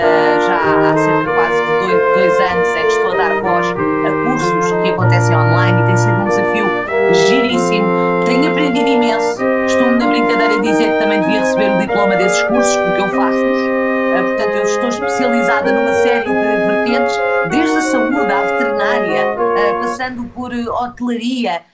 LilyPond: <<
  \new Staff \with { instrumentName = "trumpet" } { \time 4/4 \tempo 4 = 96 ais'4. c''8 d''4 c''4 | d''4 dis''8 d''8 c''2 | ais'2 d''4 e''4 | f''2. dis''4 |
f''4 g''4 gis''8 g''8 f''4 | g''4 dis''2. | f''4 g''4 gis''4 f''4 | fis''4 f''4 dis''4 cis''4 | }
  \new Staff \with { instrumentName = "horn" } { \time 4/4 f'4 g'8 a'8 ais'4 c''4 | ais'2. a'4 | f'2. g'4 | a'2 ais'4 c''4 |
ais'2 c''4 d''4~ | d''4 c''2. | cis''2 dis''4 cis''8 c''8 | ais'8 c''8 cis''4. c''8 ais'4 | }
  \new Staff \with { instrumentName = "trombone" } { \time 4/4 d'4 dis'4 f'2~ | f'4 dis'8 f'8 g'4 f'8 dis'8 | d'2. ais4 | c'2 d'4 g'4 |
f'4 dis'2 ais'8 gis'8 | g'2. gis'4~ | gis'4 ais'4 gis'2 | fis'4 gis'4. fis'8 f'4 | }
  \new Staff \with { instrumentName = "tuba" } { \time 4/4 ais4 dis4 ais4 a4 | ais8 a8 g8 f8 dis4 f4 | ais,2 ais4 g4 | f2 ais4 c'4 |
d'4 dis'4 c'4 ais4 | b4 c'2 gis4 | cis'4 c'8 ais8 c'4 cis'4 | dis'4 cis'4 gis4 ais4 | }
>>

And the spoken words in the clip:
já há cerca quase de dois, dois anos em que estou a dar voz a cursos que acontecem online e tem sido um desafio giríssimo. Tenho aprendido imenso, costumo na brincadeira dizer que também devia receber o diploma desses cursos, porque eu faço-os. Uh, portanto, eu estou especializada numa série de vertentes, desde a saúde à veterinária, uh, passando por uh, hotelaria.